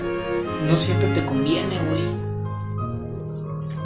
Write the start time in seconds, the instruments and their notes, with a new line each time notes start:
0.00 cello A#3, viola F4, violin A#4 C#5
0.42 cello C4, viola D#4, violin G#4 D#5
0.85 viola C#4, cello C#4, violin F5
1.30 cello G#3, viola C4, violin D#5
1.52 violin F#4
1.73 cello A#3, viola C#4, violin F4 C#5
1.96 cello G#3, viola F4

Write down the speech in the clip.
no siempre te conviene, güey.